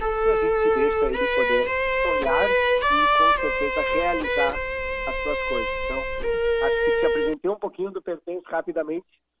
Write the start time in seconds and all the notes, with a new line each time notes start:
0.00 A4
1.13 B4
1.66 C5
2.25 B4
2.81 D5
3.36 C5
4.23 B4
4.52 C5
6.22 A#4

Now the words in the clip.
e a gente deixa ele poder sonhar e, com certeza, realizar as suas coisas. Então, acho que te apresentei um pouquinho do Pertence rapidamente